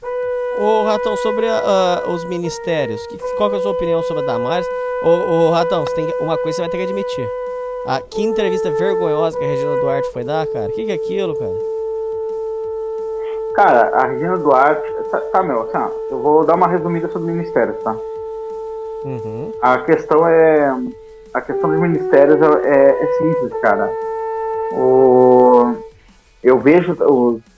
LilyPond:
\new Staff \with { instrumentName = "horn" } { \time 4/4 \tempo 4 = 74 b'2. ais'4 | b'1~ | b'2 a'4. b'8~ | b'8 a'2.~ a'8~ |
a'1~ | a'1~ | a'2~ a'8 g'8 fis'4 | b'4 a'2. | }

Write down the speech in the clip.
Ô, Ratão, sobre ah, os ministérios, que, qual que é a sua opinião sobre a Damares? Ô, ô Ratão, você tem uma coisa você vai ter que admitir. Ah, que entrevista vergonhosa que a Regina Duarte foi dar, cara. O que, que é aquilo, cara? Cara, a Regina Duarte. Tá, tá, meu, assim, ó, eu vou dar uma resumida sobre ministérios, tá? Uhum. A questão é. A questão dos ministérios é, é simples, cara. O, eu vejo o